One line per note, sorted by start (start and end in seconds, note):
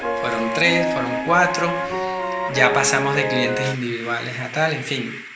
0.00 0.63 A#3
0.00 0.62 F4
0.00 0.63 C#5
0.00 1.88 G#5
0.62 1.26 C4
0.62 1.25 D#4
0.62 1.27 D#5
1.26 1.88 C#4
1.26 1.90 F4
1.26 3.13 C#5
1.89 2.52 F#3
1.89 2.20 F#4
1.89 2.52 A#5
2.20 2.51 F4
2.52 3.75 G#3
2.52 2.82 D#4
2.52 3.46 G#5
2.82 3.14 C#4
3.13 3.75 D#4
3.13 3.75 C5
3.46 3.75 F#5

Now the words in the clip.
fueron tres, fueron cuatro, ya pasamos de clientes individuales a tal, en fin.